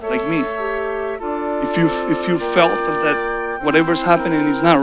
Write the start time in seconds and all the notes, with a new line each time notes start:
0.00 A3 A4 C#5 E5
0.59 G4
1.18 D4 F4 A4 D5
1.79 C4
2.38 A#3 D5 G5
3.58 C4 E4 C5
4.17 A#4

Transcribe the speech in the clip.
like me. If you've if you felt that whatever's happening is not